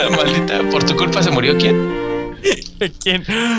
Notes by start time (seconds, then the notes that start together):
0.00 D#3 D#4 G4 C5
0.24 F3
0.50 G3 D4 A#4
0.74 F3
0.95 E3 C4
1.42 F3 F4 A4
1.88 A#2 D4 A#4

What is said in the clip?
Maldita, por tu culpa se murió quién? ¿Quién?